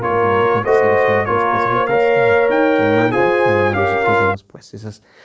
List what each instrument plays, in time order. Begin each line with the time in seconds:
0.00 tuba A#3, trombone F4, horn A#4, trumpet C#5
0.63 tuba A3, trombone F#4, horn C5, trumpet D#5
1.25 tuba A#3, trombone F4, horn A#4, trumpet C#5
1.72 horn C5
1.86 trombone A#4, horn C#5, trumpet F5
2.49 tuba D#4, trumpet G5
3.10 tuba F4, trombone G#4, horn C5, trumpet G#5
3.72 tuba C#4, trombone G4, horn A#4, trumpet F5
4.04 trombone F4